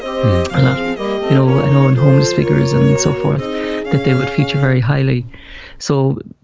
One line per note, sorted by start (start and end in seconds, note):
0.00 0.50 C4
0.00 0.52 G4
0.00 0.48 C5
0.00 0.48 D#5
0.49 0.97 F3
0.49 0.97 C4
0.49 0.75 A#4
0.49 0.96 F5
0.75 0.96 G#4
0.96 1.20 G3
0.96 1.21 A#3
0.96 1.44 G4
0.96 1.43 D#5
1.20 1.44 A3
1.20 1.44 C4
1.44 1.92 A#3
1.44 1.67 C#4
1.44 1.67 F4
1.44 1.95 C#5
1.67 1.91 D#4
1.67 1.91 A#4
1.93 2.42 F3
1.93 2.86 F4
1.93 2.37 A4
1.93 2.41 C5
2.37 3.32 A#4
2.37 3.37 C#5
2.43 3.36 A#3
2.86 3.34 F#4
3.35 3.83 C4
3.35 3.85 D#4
3.35 4.78 G#4
3.35 3.84 D#5
3.83 4.78 C#4
3.83 4.81 C#4
3.83 4.79 F5